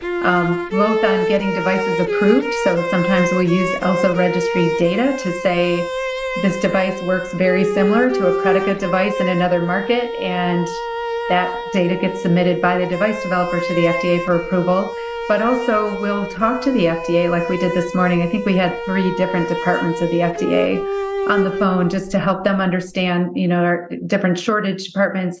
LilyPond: \new Staff \with { instrumentName = "violin" } { \time 4/4 \tempo 4 = 87 f'4 a'4 ais'4 gis'8 ais'8 | c''4 cis''8 c''8 ais'4 c''4~ | c''2~ c''8. gis'4 g'16~ | g'8. c''4 ais'2~ ais'16~ |
ais'2~ ais'8. c''4~ c''16~ | c''8. ais'2. b'16~ | b'2. ais'4~ | ais'4. gis'8 g'2 | }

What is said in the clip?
um, both on getting devices approved. So sometimes we use ELSO registry data to say this device works very similar to a predicate device in another market. And that data gets submitted by the device developer to the FDA for approval but also we'll talk to the FDA like we did this morning. I think we had three different departments of the FDA on the phone just to help them understand, you know, our different shortage departments.